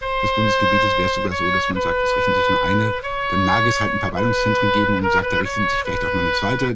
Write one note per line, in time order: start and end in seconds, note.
0.01 1.30 C5
1.30 1.73 C#5
1.75 3.02 B4
3.02 4.11 C#5
4.16 5.02 B4
5.02 5.22 A#4
5.22 5.43 B4
5.44 5.84 C#5
5.84 6.71 B4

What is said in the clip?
des Bundesgebietes wäre es sogar so, dass man sagt, es rechnet sich nur eine. Dann mag es halt ein paar Ballungszentren geben und man sagt, da richten sich vielleicht auch noch eine zweite.